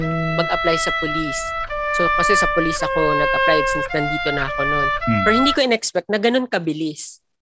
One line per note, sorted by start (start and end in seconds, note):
0.00 1.67 E5
1.69 2.79 D5
2.79 3.89 C5
3.89 4.44 F5
4.46 5.00 D5
5.00 5.56 E5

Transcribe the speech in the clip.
mag-apply sa police. So kasi sa police ako nag-apply since nandito na ako noon. Hmm. Pero hindi ko in-expect na ganun kabilis.